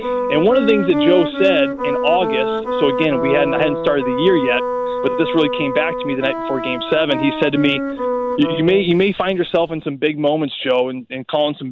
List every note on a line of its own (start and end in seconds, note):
0.00 0.44 B3
0.48 0.90 C#4
0.90 1.31 D4
1.31 1.75 C#4
1.77 2.19 B3
2.19 2.63 A3
2.63 3.07 B3
3.08 3.97 E3
3.97 6.18 B3
6.19 7.07 E4
7.07 7.51 D#4
7.51 7.95 C#4
7.96 8.38 B3
8.38 8.83 E3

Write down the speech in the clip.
And one of the things that Joe said in August, so again, we hadn't I hadn't started the year yet, but this really came back to me the night before Game Seven. He said to me, "You may you may find yourself in some big moments, Joe, and, and calling some